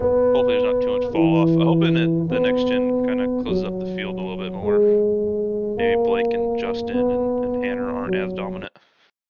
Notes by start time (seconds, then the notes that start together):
0.00 B3
1.13 E3
2.30 B3
3.48 F#3
4.62 G#3
5.77 A#3
6.92 B3
8.06 F#3